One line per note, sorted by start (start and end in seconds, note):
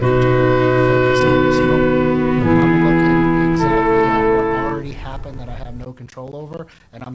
0.00 1.19 B2
0.00 1.18 D#4
0.00 2.41 F#4
0.00 2.40 B4
1.18 2.39 D#3
1.18 3.58 B3
2.42 3.62 E3
2.42 4.84 E4
2.42 3.58 G#4
3.58 4.82 C#3
3.58 4.80 A3
3.58 4.78 A4